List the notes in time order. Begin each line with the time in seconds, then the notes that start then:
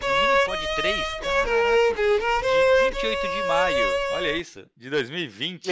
0.01 C#5
0.48 D#5
1.23 C#5
1.45 A#4
1.96 G#4
2.20 A#4
2.42 C5
2.93 C#5